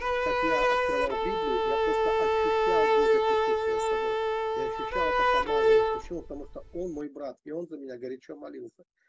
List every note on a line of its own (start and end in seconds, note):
0.00 1.09 B4
1.10 4.91 A4
4.91 5.45 B4
5.46 6.01 A4